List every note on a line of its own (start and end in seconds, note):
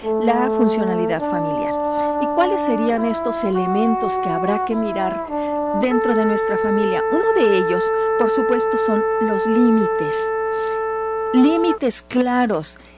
0.00 1.17 A3
1.17 2.93 D4
2.96 3.53 E4
3.53 4.71 F#4
4.71 5.28 E4
5.28 5.87 D4
5.89 11.78 A4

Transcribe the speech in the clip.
la funcionalidad familiar. ¿Y cuáles serían estos elementos que habrá que mirar dentro de nuestra familia? Uno de ellos, por supuesto, son los límites. Límites claros.